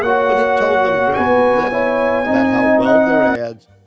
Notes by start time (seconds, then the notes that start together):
0.00 A#3 F#4 C#5 F#5
1.13 B3 B4 G#5
1.69 E4 C#5
2.25 C4 D#4 D#5
2.83 F#5